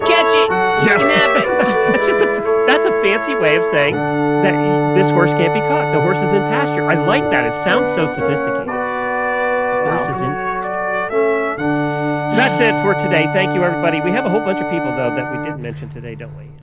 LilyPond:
<<
  \new Staff \with { instrumentName = "trumpet" } { \time 4/4 \tempo 4 = 123 cis''4 fis''4 e''4 d''4~ | d''4 cis''2. | fis''1~ | fis''1~ |
fis''4.~ fis''16 d''2~ d''16~ | d''8. cis''4 d''4 e''4 fis''16~ | fis''1~ | fis''1 | }
  \new Staff \with { instrumentName = "horn" } { \time 4/4 a'2 cis''4 b'4~ | b'4 a'2.~ | a'1~ | a'2.~ a'8. b'16~ |
b'8. cis''4 b'2~ b'16~ | b'8. a'2.~ a'16~ | a'1~ | a'1 | }
  \new Staff \with { instrumentName = "trombone" } { \time 4/4 e'4 fis'4 g'4 fis'4 | e'1 | d'1~ | d'1~ |
d'8. cis'4 fis'2~ fis'16~ | fis'2~ fis'8. cis'4 d'16~ | d'1~ | d'1 | }
  \new Staff \with { instrumentName = "tuba" } { \time 4/4 a4 fis8 gis8 ais4 b8 a8 | gis4 a2. | d1~ | d2~ d8. d'4 b16~ |
b8. ais4 b2~ b16~ | b8. fis2 a4 d16~ | d1~ | d1 | }
>>